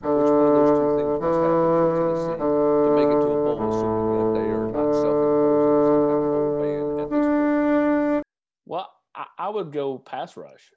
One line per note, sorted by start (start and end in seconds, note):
0.02 1.19 D3
1.19 2.37 E3
2.37 3.55 D3
3.56 4.72 A2
4.72 7.07 D3
7.09 8.22 D4